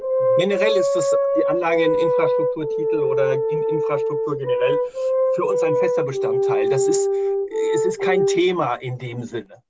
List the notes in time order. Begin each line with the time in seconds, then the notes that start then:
0.00 C5
0.47 C#5
1.62 B4
2.60 A4
4.43 B4
4.93 C5
5.40 B4
6.10 G4
7.50 A4
7.97 G4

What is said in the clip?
Generell ist es die Anlage in Infrastrukturtitel oder in Infrastruktur generell für uns ein fester Bestandteil. Das ist, es ist kein Thema in dem Sinne.